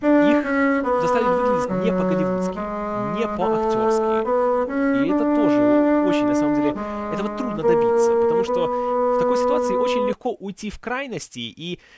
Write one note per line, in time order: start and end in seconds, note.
0.02 0.43 D4
0.43 0.83 C#4
0.83 1.67 B3
1.68 2.53 F#3
2.54 3.39 G#3
3.39 4.24 A3
4.24 4.66 B3
4.66 5.07 C#4
5.07 6.75 D4
6.75 7.59 G#3
7.61 8.45 A#3
8.45 10.13 B3